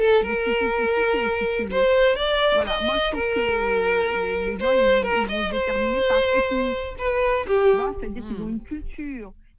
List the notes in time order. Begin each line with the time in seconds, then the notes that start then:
0.00 A4
0.23 A#4
1.71 C5
2.16 D5
2.66 D#5
3.13 A#4
4.60 C5
5.03 A#4
5.28 D#5
5.51 C5
6.98 B4
7.47 G4